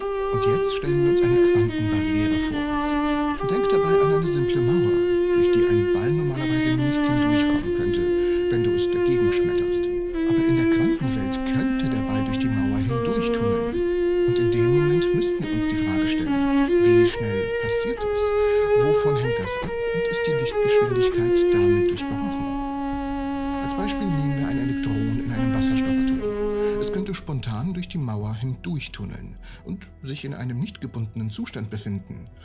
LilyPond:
\new Staff \with { instrumentName = "viola" } { \time 4/4 \tempo 4 = 71 g'4 f'4 dis'4 d'4 | g'4 f'2~ f'8 dis'8 | d'4 f'2. | e'4 c'2~ c'16 ais8.~ |
ais16 f'2 dis'4 cis'8 f'16~ | f'16 ais'4 gis'4. ais'16 b'16 ais'8.~ | ais'16 gis'8 fis'16 f'4 cis'2~ | cis'2 c'4 gis4 | }